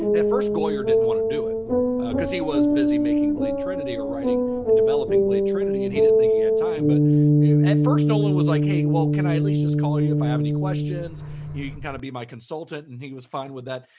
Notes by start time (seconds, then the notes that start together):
0.00 G#3
0.84 A3
1.69 B3
2.12 C#4
2.51 D4
3.38 C#4
4.23 B3
4.65 A3
5.07 G3
5.94 A3
6.77 D3